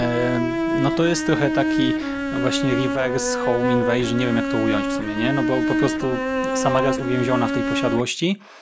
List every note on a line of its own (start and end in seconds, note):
0.00 1.00 E4
1.00 2.00 D#4
2.00 2.99 C#4
2.99 3.99 B3
4.02 5.02 C#4
5.02 5.99 D#4
5.99 6.99 C4
6.99 7.99 C#4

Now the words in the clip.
no to jest trochę taki właśnie reverse home invasion, nie wiem jak to ująć w sumie, nie? No bo po prostu sama jest uwięziona w tej posiadłości